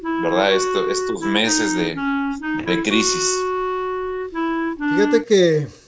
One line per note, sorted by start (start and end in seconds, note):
0.00 0.46 E4
0.46 1.18 F#4
1.18 1.41 E4
1.43 1.90 D#4
1.93 2.39 C#4
2.39 2.62 D#4
2.63 2.86 E4
2.87 4.30 F#4
4.31 4.76 E4
4.76 5.24 D4